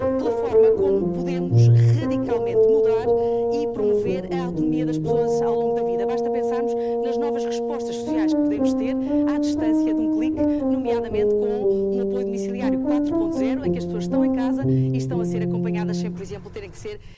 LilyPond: \new Staff \with { instrumentName = "tuba" } { \time 4/4 \tempo 4 = 119 c'8 ais8 a8 g8 f4 ais,4 | c'8 ais8 a4 ais4. gis8 | fis8 f8 dis4 ais2~ | ais1 |
dis'8 d'8 c'4 d'4 dis'4~ | dis'8 d'8 c'8 ais8 gis4 g4~ | g4 c'8 d'8 e'8 c'8 f4 | c'4 c4 f2 | }